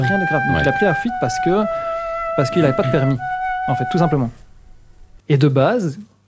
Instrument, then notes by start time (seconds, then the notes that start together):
flute
0.00 G5
1.06 F#5
1.59 E5
3.15 F#5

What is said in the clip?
Rien de grave. Donc Ouais. il a pris la fuite parce que parce qu'il n'avait pas de permis, en fait, tout simplement. Et de base,